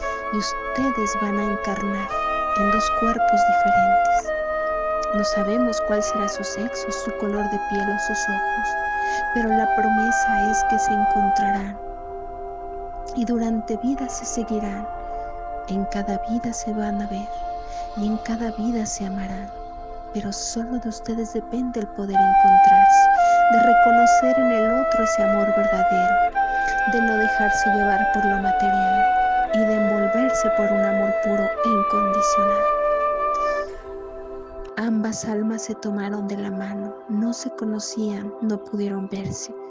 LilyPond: \new Staff \with { instrumentName = "flute" } { \time 4/4 \tempo 4 = 57 cis''2 dis''4 f''4 | dis''2 cis''4 gis''4~ | gis''4 g''2 f''4~ | f''1~ |
f''1~ | f''4 g''4 f''4 e''4~ | e''8 f''8 g''2 fis''4 | e''2 d''2 | }